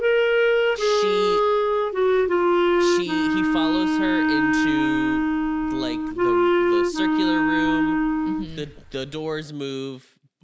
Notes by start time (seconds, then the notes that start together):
0.00 A#4
0.77 G#4
1.92 F#4
2.27 F4
3.05 D#4
6.15 F4
6.91 D#4